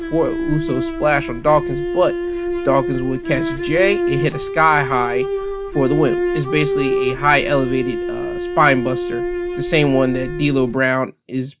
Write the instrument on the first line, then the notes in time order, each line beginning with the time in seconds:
viola
0.00 E4
1.45 F4
3.23 E4
3.58 F4
4.31 G4
5.72 F4
6.44 G4
7.18 F4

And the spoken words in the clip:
for Uso splash on Dawkins, but Dawkins would catch Jey and hit a sky high for the win. It's basically a high elevated uh, spine buster, the same one that D'Lo Brown is